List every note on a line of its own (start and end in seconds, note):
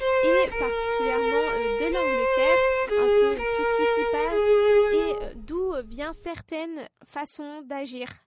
0.00 0.48 C5
0.50 1.92 A#4
1.92 2.87 C5
2.88 3.36 G#4
3.37 4.29 A#4
4.29 5.25 G#4